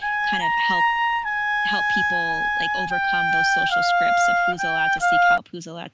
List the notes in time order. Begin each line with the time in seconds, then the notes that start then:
0.00 G#5
0.41 A#5
1.23 G#5
2.89 G5
3.70 F5
4.57 G5
5.00 F5